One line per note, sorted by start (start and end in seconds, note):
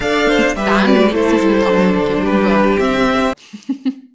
0.00 0.55 D4
0.00 0.53 A4
0.00 0.28 D5
0.00 0.55 F5
0.28 0.56 C5
0.55 1.11 G3
0.55 0.82 G4
0.55 1.13 B4
0.55 0.84 E5
0.82 1.10 F#4
0.82 1.14 D5
1.11 1.39 A3
1.11 1.67 E4
1.11 2.20 A4
1.11 2.25 C5
1.40 1.66 G3
1.66 1.94 F#3
1.66 2.78 D4
1.96 2.20 D3
2.20 2.76 G3
2.20 3.32 G4
2.20 2.79 B4
2.78 3.33 C4
2.78 3.33 E5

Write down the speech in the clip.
Und dann im nächsten Schritt auch meinem Gegenüber gegenüber.